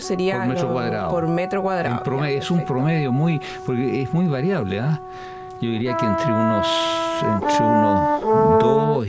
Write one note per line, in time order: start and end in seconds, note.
0.00 5.84 F#4
5.86 7.42 E4
7.43 8.21 D4
8.22 8.99 A3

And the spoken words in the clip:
sería por metro cuadrado. Por metro cuadrado. es un promedio muy, porque es muy variable. ¿ah? Yo diría que entre unos, entre unos 2